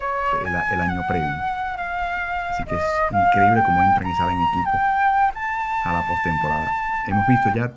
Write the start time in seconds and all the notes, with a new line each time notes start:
0.00 C#5
0.44 G#5
0.88 F#5
1.77 F5
2.66 D#5
3.12 F5
3.55 G5
4.03 A#5
4.65 G5
5.34 A5
7.10 G5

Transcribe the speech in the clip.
el, el año previo. Así que es increíble cómo entran y salen equipos a la postemporada. Hemos visto ya